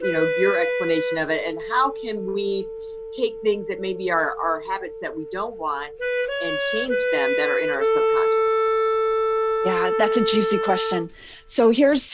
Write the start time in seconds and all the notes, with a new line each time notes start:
0.00 B4
1.20 A4
5.99 B4
6.28 C#5
6.88 B4
7.78 A4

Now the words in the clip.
you know your explanation of it and how can we take things that maybe are our habits that we don't want and change them that are in our subconscious yeah that's a juicy question so here's